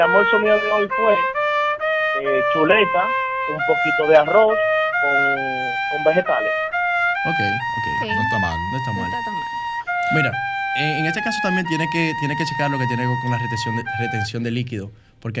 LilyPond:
\new Staff \with { instrumentName = "trumpet" } { \time 4/4 \tempo 4 = 134 ais'4 d''4 c''4 d''4 | dis''4 d''4 c''2 | f''4 g''8 f''8 dis''4 f''4 | g''2 dis''4 f''4 |
g''4 ais''4 a''4 ais''4~ | ais''2 f''4 g''4~ | g''4 gis''4 ais''2~ | ais''2. g''4 | }